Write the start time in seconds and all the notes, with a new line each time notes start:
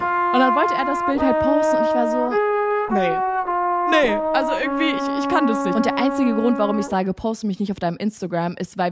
0.00 F4
1.18 D#4
2.30 G#4
2.90 F#4
3.46 F4
4.06 D#4
4.60 C#4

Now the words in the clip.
Und dann wollte er das Bild halt posten und ich war so, nee. Nee, also irgendwie, ich, ich kann das nicht. Und der einzige Grund, warum ich sage, poste mich nicht auf deinem Instagram, ist, weil